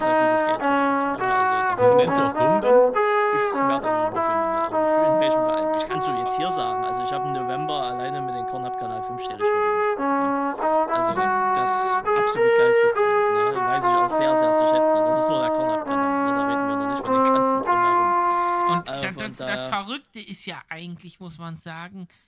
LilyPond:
\new Staff \with { instrumentName = "trombone" } { \time 4/4 \tempo 4 = 102 dis'4 cis'4 fis'4 b8 cis'8 | dis'8 b8 gis'4 cis'8 dis'8 e'4 | dis'2 fis'2~ | fis'1 |
gis'4 cis'4 dis'8 e'8 fis'4~ | fis'8 gis'8 ais'4 gis'4 fis'8 f'8 | dis'2. cis'4~ | cis'4 c'4 f'2 | }